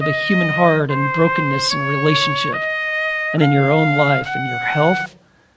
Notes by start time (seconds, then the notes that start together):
0.00 D#5
0.88 C5
1.69 C#5
2.52 D#5
3.40 F5
4.25 F#5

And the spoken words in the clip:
of a human heart and brokenness in relationship and in your own life and your health,